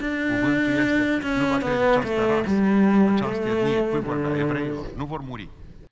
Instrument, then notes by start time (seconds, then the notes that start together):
cello
0.00 D4
1.22 C#4
1.61 B3
2.03 A3
2.46 G3
3.24 A3
4.02 D3